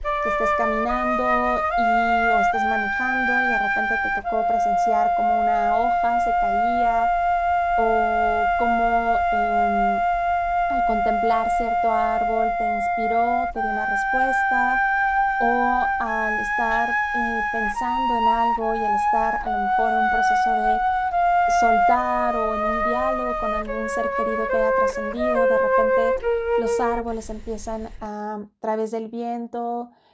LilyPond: \new Staff \with { instrumentName = "flute" } { \time 4/4 \tempo 4 = 71 d''4 dis''4 f''4 g''4~ | g''4 f''2.~ | f''1~ | f''1 |
g''2. gis''4~ | gis''4 ais''4 gis''4 fis''4~ | fis''4 f''4 dis''2 | cis''4 c''8 cis''16 dis''16 c''4 ais'4 | }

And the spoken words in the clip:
que estés caminando y o estés manejando y de repente te tocó presenciar como una hoja se caía, o como em, al contemplar cierto árbol te inspiró, te dio una respuesta, o al estar eh, pensando en algo y al estar a lo mejor en un proceso de soltar o en un diálogo con algún ser querido que haya trascendido, de repente los árboles empiezan a, a través del viento